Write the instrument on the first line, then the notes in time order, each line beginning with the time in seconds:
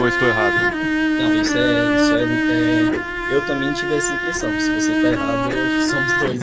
cello
0.00 F4
0.72 D#4
1.47 D4
2.18 D#4
2.96 F4
4.40 D#4
5.14 C#4
5.54 D#4
5.89 F4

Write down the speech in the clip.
Ou estou errado? Não, isso é, isso é, é, Eu também tive essa impressão. Se você tá errado, somos dois